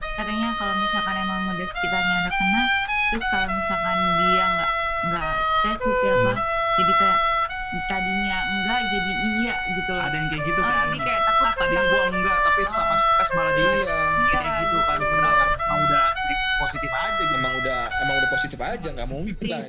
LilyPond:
\new Staff \with { instrumentName = "oboe" } { \time 4/4 \tempo 4 = 104 dis''2. f''4 | g''4 gis''8 fis''8 e''2~ | e''4 dis''4 b'4 e''4~ | e''4 fis''2.~ |
fis''2 d''4 e''4 | c''4 d''4 e''4 c''4 | d''4 e''4 d''4 e''4 | fis''4 e''2 fis''4 | }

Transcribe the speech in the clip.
katanya kalau misalkan emang udah sekitarnya udah kena terus kalau misalkan dia nggak nggak tes gitu ya hmm. pak jadi kayak tadinya enggak jadi iya gitu loh. Ada yang kayak gitu oh, kan. Jadi kayak takut. Ah, tadinya takut. gua enggak tapi oh. sama tes malah jadi iya. kayak gitu kan. Padahal kan emang udah positif aja gitu. Emang udah emang udah positif aja nggak mungkin lah